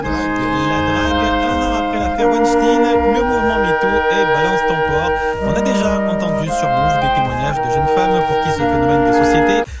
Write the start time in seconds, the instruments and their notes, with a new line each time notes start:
0.00 bassoon G#3, clarinet D#4, oboe C5, flute G#5
1.08 flute F5
2.17 bassoon A#3, clarinet D4, oboe A#4
3.19 bassoon D#3, clarinet D#4, flute G5
5.38 bassoon G3, flute D#5
6.46 bassoon G#3, oboe C5, flute F5
7.00 flute G5
7.29 flute G#5
7.51 bassoon D#3, oboe A#4, flute G5
8.55 bassoon A#3, clarinet D4, flute F5
9.12 oboe G#4